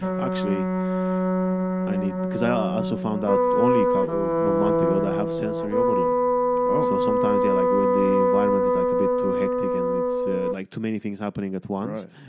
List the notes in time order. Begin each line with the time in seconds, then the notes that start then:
0.00 F#3
3.24 B3
4.06 E3
5.69 B3